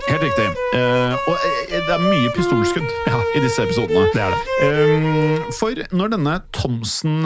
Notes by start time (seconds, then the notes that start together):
0.00 C#5
0.54 B4
1.10 C#5
1.70 D5
2.35 F4
2.79 A#4
3.87 A4
4.17 A#4
4.45 C5
4.73 A4
5.02 A#4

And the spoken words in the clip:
Helt riktig. Uh, og eh, det er mye pistolskudd Ja. i disse episodene. Det er det. Um, for når denne Thomson